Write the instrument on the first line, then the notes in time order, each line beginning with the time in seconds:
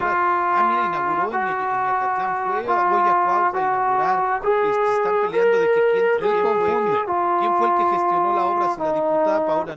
trombone
0.00 F4
1.32 F#4
2.67 F4
3.53 F#4
4.43 G#4
5.31 A#4
6.20 G#4
7.06 F4
8.78 D#4